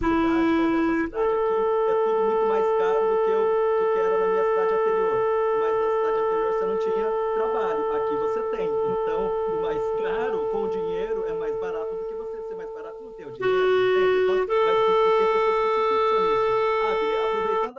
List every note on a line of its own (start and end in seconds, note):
0.00 1.08 E4
1.10 13.39 A4
13.39 14.46 F#4
14.47 17.69 A4